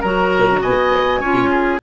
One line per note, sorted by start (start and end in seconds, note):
0.00 0.62 F#3
0.00 1.23 F#4
0.00 0.59 A#4
0.00 0.61 A#5
0.61 1.20 B3
0.61 1.20 D#5
0.61 1.79 G#5
1.20 1.79 C#4
1.20 1.79 F4
1.20 1.49 C#5
1.50 1.79 G#4